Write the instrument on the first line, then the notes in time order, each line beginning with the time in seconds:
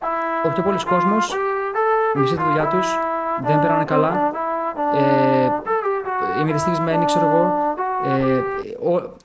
trombone
0.02 E4
0.86 F4
1.31 G4
1.74 A4
2.16 G4
2.38 F4
2.62 E4
3.43 D4
3.87 C4
4.12 D4
4.33 E4
4.76 D4
5.65 A4
5.82 G4
6.04 F#4
6.48 E4
6.90 D4
7.77 F#4
8.22 G4